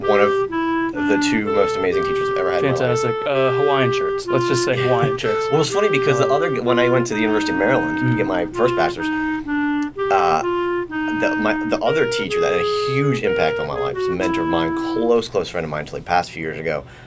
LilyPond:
\new Staff \with { instrumentName = "clarinet" } { \time 4/4 \tempo 4 = 127 g'4 e'4 d'4 a'4 | g'2 a'4 g'4~ | g'4 f'4 g'4 a'4 | g'2 f'4 dis'4~ |
dis'2 f'4 dis'4 | d'4 g'4 f'4 dis'4~ | dis'4 ais'4 gis'2 | ais'4 gis'8 fis'8 e'2 | }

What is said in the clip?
one of the two most amazing teachers I've ever had. in my life. Fantastic. Uh, Hawaiian shirts. Let's just say Hawaiian shirts. Well, it was funny because the Uh, other when I went to the University of Maryland Mm-hmm. to get my first bachelor's, uh, the my the other teacher that had a huge impact on my life was a mentor of mine, close close friend of mine until he passed a few years ago.